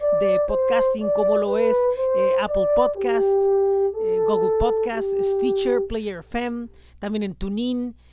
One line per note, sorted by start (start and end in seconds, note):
0.00 0.48 D5
0.48 0.97 C5
0.99 1.47 D5
1.47 1.95 B4
1.95 2.45 C5
2.47 2.95 D5
2.95 3.93 G4
3.93 4.91 A4
4.92 5.91 G4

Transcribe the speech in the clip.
de podcasting como lo es eh, Apple Podcasts, eh, Google Podcasts, Stitcher, Player FM, también en TuneIn,